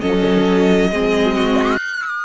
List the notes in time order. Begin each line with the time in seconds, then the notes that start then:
0.00 F#3 C#4 A4 D#5
0.91 G#3 C4 G#4
1.35 F#4